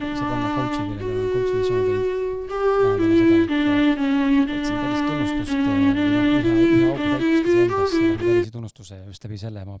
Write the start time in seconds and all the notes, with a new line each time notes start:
0.00 D4
1.00 F#4
2.49 G4
2.98 E4
3.48 D4
3.96 C#4
4.46 D4
5.47 C#4
5.95 D4
6.43 E4
6.97 D4
7.19 E4
7.44 F4
7.69 G4
7.91 E4
8.20 F4